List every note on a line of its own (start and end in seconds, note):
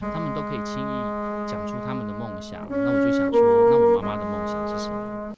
0.01 2.67 G#3
2.68 3.31 C#4
3.31 3.98 A#3
4.01 5.34 G#3